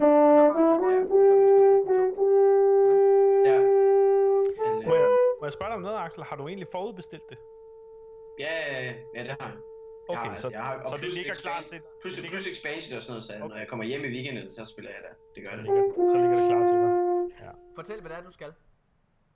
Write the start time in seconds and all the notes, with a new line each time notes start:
0.00 D4
0.54 E4
0.79 F#4
1.09 G4
1.86 F#4
2.16 G4
4.57 A4
4.86 B4
5.38 A4
15.66 G4
15.97 F4